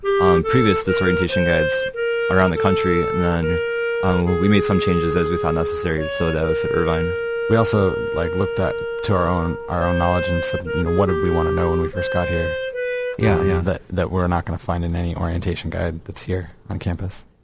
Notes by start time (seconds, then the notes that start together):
0.02 G4
0.42 A4
0.85 A#4
1.29 C5
1.93 A#4
2.53 A4
3.39 A#4
4.24 G#4
5.96 C#5
6.38 A#4
9.77 C5
10.65 A#4
10.84 G#4
11.05 G4
11.92 C5
12.73 B4
13.19 G4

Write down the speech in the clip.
um, previous disorientation guides around the country, and then um, we made some changes as we thought necessary so that would fit Irvine. We also like looked at to our own our own knowledge and said, you know, what did we want to know when we first got here? Yeah, Um, yeah. That that we're not going to find in any orientation guide that's here on campus.